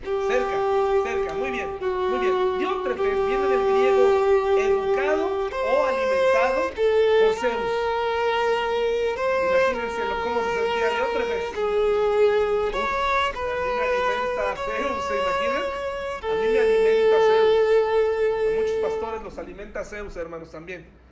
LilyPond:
\new Staff \with { instrumentName = "violin" } { \time 4/4 \tempo 4 = 100 g'2. fis'4~ | fis'4 g'2.~ | g'4~ g'16 c''2 a'8.~ | a'16 ais'2. c''8.~ |
c''16 ais'2. gis'8.~ | gis'4~ gis'16 cis''4 b'4.~ b'16~ | b'16 cis''2~ cis''8. a'4~ | a'1 | }